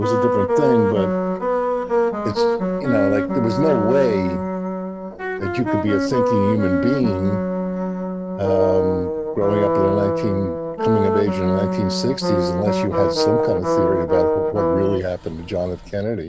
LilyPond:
\new Staff \with { instrumentName = "bassoon" } { \time 4/4 \tempo 4 = 128 b4 ais4 fis4 b4 | ais8 gis8 ais8 fis8 cis'4 fis4~ | fis2. fis'8 f'8 | dis'8 cis'8 b4 cis'4 fis4~ |
fis2 dis2 | e2. a4 | fis2 f4 fis8 e8 | dis4 e4 dis4 e4 | }